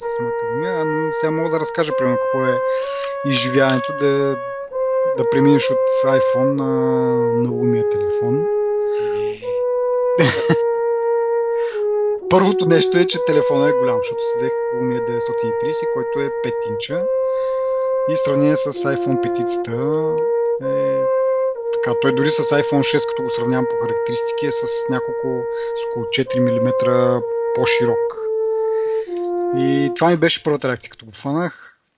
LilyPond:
\new Staff \with { instrumentName = "horn" } { \time 4/4 \tempo 4 = 64 ais'2 c''4 cis''4~ | cis''4 c''8 ais'8 c''4 ais'4 | gis'2 b'4 ais'4~ | ais'8 gis'8 fis'4 b'4 ais'4~ |
ais'2 c''2 | f'4 ais'4 c''4 ais'4~ | ais'1 | c''4 ais'4 a'4 f'4 | }